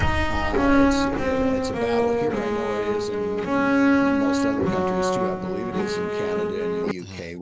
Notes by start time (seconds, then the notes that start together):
0.00 D#4
0.56 C#4
1.17 C4
1.74 A#3
2.32 G#3
3.44 C#4
4.65 F#3
5.78 G#3